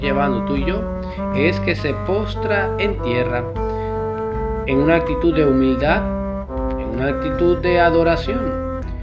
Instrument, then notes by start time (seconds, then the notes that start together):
bassoon
0.01 G3
0.59 F#3
1.16 G3
1.76 G#3
2.33 A3
2.97 E3
3.53 A3
4.67 B3
5.30 C4
5.86 G3
6.47 C3
7.07 C4
7.62 B3
8.24 C4